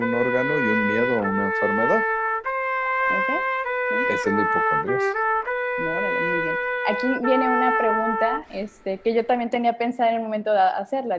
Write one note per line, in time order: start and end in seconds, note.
0.00 1.20 B4
1.23 2.43 A4
2.44 3.64 C5
3.64 4.24 B4
4.25 4.85 A4
4.87 5.14 G4
5.14 5.44 A4
5.45 7.23 B4
7.23 8.43 A4